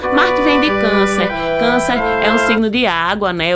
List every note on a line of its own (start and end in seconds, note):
0.00 0.65 B3
0.00 0.66 F#4
0.00 1.95 B4
0.00 1.28 D5
0.66 1.30 G3
0.66 1.29 G4
1.28 1.97 E3
1.28 2.58 E4
1.28 1.93 G5
1.94 2.58 A3
1.94 2.58 C5
1.94 2.58 F5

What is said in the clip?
Marte vem de Câncer. Câncer é um signo de água, né?